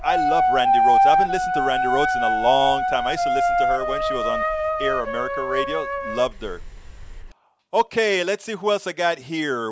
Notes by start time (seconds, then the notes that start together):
0.00 F#5
0.63 G5
1.26 F#5
3.16 F5
3.77 D#5
5.04 C#5